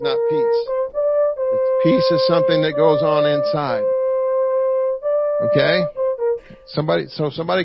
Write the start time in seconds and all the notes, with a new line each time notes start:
0.00 A#4
0.66 C5
0.93 D5
1.36 C5
2.71 D5
3.66 C5
5.02 D5
5.95 C5
6.18 A#4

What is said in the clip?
not peace. It's, peace is something that goes on inside. Okay? Somebody, so somebody